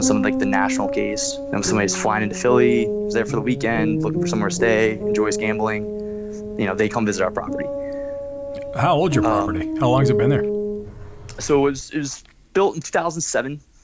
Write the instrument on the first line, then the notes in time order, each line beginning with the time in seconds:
tuba
0.00 C4
0.80 C#4
1.65 F#3
2.46 G#3
3.28 C#3
3.73 D#3
4.13 F3
4.58 F#3
4.99 G#3
7.47 C#4
9.11 D#4
9.98 G#3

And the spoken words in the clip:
something like the national case. You know, somebody's flying into Philly, is there for the weekend, looking for somewhere to stay, enjoys gambling. You know, they come visit our property. How old's your property? How long has it been there? So it was, it was built in 2007,